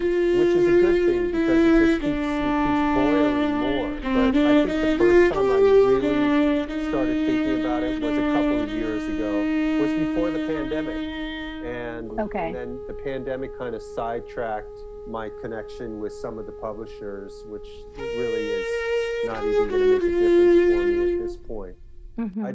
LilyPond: \new Staff \with { instrumentName = "viola" } { \time 4/4 \tempo 4 = 90 f'2 e'4 d'4~ | d'2 c'8 d'8 dis'8 f'8 | g'4 d'4 dis'2 | d'4 dis'2.~ |
dis'2 gis'2~ | gis'1~ | gis'2. ais'4~ | ais'4 gis'8 fis'8 f'2 | }